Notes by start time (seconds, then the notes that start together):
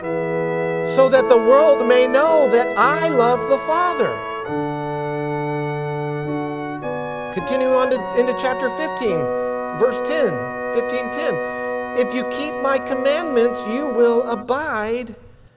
0.00 E3 B3 G#4 E5
1.12 A3 E4 C#5
1.97 D5
2.24 G#3 B3 E5
2.78 E3 E4 G#4
3.34 A3 A4 C#5
4.44 D3 D4 F#5
6.24 D4 F#4
6.80 B3 D5 G#5
7.36 C#4 F4 C#5
7.93 F#3 F#4 A#5
9.06 B3 B4 D#5